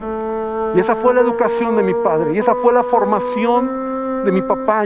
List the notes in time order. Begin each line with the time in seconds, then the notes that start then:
0.00 A3
1.16 A#3
2.38 B3
3.52 C4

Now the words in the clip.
Y esa fue la educación de mi padre y esa fue la formación de mi papá.